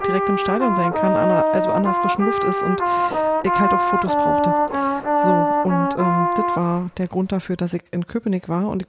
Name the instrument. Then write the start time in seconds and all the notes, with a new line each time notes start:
trombone
0.00 G4
0.60 F4
0.93 D#4
1.85 F4
2.19 G4
2.79 F4
3.13 D#4
3.45 F4
4.07 D4
4.71 C#4
5.04 D4
5.67 C#4
5.97 F4